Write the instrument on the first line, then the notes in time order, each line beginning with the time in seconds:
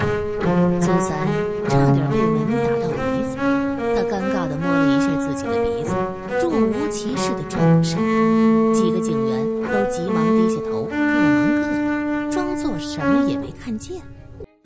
double bass
0.00 G#3
0.44 F3
0.85 F#3
1.25 G#3
1.68 C#3
2.09 A3
2.49 A#3
2.96 C4
3.36 C#4
3.78 A#3
4.19 C4
4.60 C#4
5.44 A#3
5.87 F#3
6.29 B3
6.51 A3
6.71 G#3
7.13 F#3
7.57 E3
7.97 A3
9.67 B3
10.07 A3
10.90 D4
12.99 C#4